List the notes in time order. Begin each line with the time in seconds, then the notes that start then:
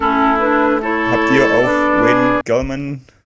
0.00 A3 C#4 E4 A4
0.39 D4 B4
0.81 E4 A4 C#5
1.61 B3 D4 D5
2.03 G#4